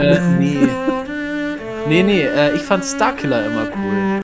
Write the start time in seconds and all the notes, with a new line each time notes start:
0.00 F3
0.54 C4
1.05 D4
1.58 A3
2.12 D4
2.64 C#4
3.19 D4
3.74 G3